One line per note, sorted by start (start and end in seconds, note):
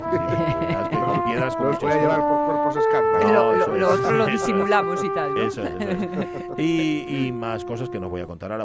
0.00 0.92 E4
0.92 1.36 F4
1.36 1.82 E4
1.83 2.75 D4
2.75 3.68 A4
3.69 5.54 G4
5.54 8.29 F4